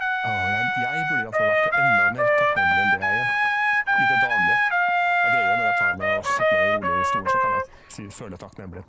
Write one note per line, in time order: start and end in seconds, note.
0.00 1.28 F#5
1.32 1.71 D#5
1.71 2.13 F5
2.17 2.55 D5
2.55 2.98 G5
3.00 3.85 G#5
3.86 4.28 G5
4.28 4.70 G#5
4.70 5.98 F5
6.00 6.21 D#5
6.24 6.39 C#5
6.39 6.81 D#5
6.82 7.24 C#5
7.25 7.68 C5